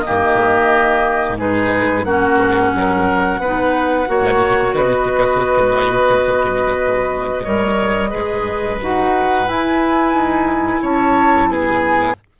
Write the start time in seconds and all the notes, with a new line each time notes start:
0.00 A#3 G4 D#5
0.06 D#3
1.37 G#3 D#4 G#4 B4
2.04 A#3 C#4 F#4 F#5
2.75 F#3 A#4
3.38 B3 D#4 B4
4.06 A#3 F#4 C#5
4.73 B3 B4 D#5
7.44 G3 A#4 C#5
8.10 G#3 G#4 B4
8.81 D#4 F#4 F#5
9.46 E4 G#5
10.13 D#4
10.82 C#4 C#5 A5
11.48 B3 G#4 G#5